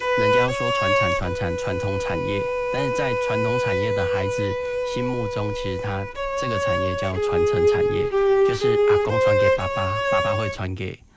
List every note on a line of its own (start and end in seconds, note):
0.00 0.48 B4
0.48 1.21 C#5
1.23 6.14 B4
6.15 7.13 C#5
7.15 8.11 G#4
8.11 8.60 G4
8.60 9.09 G#4
9.09 9.58 C5
9.58 10.56 C#5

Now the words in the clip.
人家要说传产、传产、传统产业，但是在传统产业的孩子心目中，其实他这个产业叫传承产业，就是阿公传给爸爸，爸爸会传给。